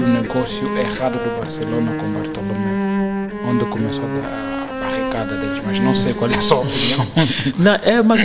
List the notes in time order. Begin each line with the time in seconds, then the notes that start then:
0.00 C4
0.26 A#3
0.48 G#3
0.97 A#3
1.42 D#3
2.35 G3
3.29 G#3
3.78 C#3
4.24 C#4
4.68 C4
5.18 C#4
5.63 G3
6.13 G#3
6.59 C#3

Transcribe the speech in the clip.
o negócio errado do Barcelona com Bartolomeu, onde começou a, dar a, barricada deles, mas não sei qual é a sua opinião. Não, é mais